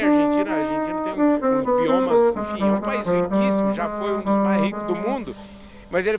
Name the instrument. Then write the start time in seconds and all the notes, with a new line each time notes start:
bassoon
0.00 D4
0.46 D#4
1.16 D4
1.40 C4
1.64 B3
1.86 C4
2.08 A#3
2.35 G#3
2.59 G3
2.80 G#3
3.04 F3
3.29 G3
3.76 G#3
4.24 G3
4.70 G#3